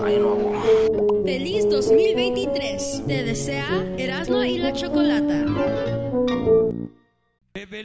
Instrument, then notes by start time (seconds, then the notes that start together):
tuba
0.00 G#3
0.63 A3
0.93 G#3
1.21 F#3
1.52 G#3
1.85 A3
2.14 B3
2.42 C#4
3.06 C#3
3.68 F#3
4.27 B3
4.61 C#4
4.91 D4
5.55 C#4
6.12 B3
6.44 A3